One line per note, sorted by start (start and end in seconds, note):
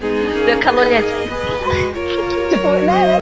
0.00 0.31 G#3
0.00 0.32 B3
0.00 0.65 D#4
0.00 0.63 G#4
0.31 0.63 A#3
0.31 0.62 C#4
0.62 0.94 B3
0.62 1.26 D#4
0.62 1.28 G#4
0.62 1.92 D#5
0.94 1.26 A#3
1.28 1.61 B3
1.28 1.60 G#4
1.28 1.92 B4
1.60 1.96 G#3
1.60 1.92 F#4
1.93 2.56 A#3
1.93 2.58 F4
1.93 2.90 A#4
1.93 2.88 C#5
2.56 3.20 F#3
2.56 3.20 F#4
2.88 3.20 C5
2.88 3.20 D#5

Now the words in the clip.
deu aquela olhadinha. Tipo, né, né?